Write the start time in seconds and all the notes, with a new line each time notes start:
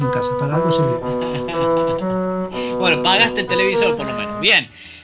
0.00 B3
0.50 E3
0.99 B2
1.51 E3
1.99 F#3
2.50 B2
3.46 B3
3.71 A#3
3.97 G#3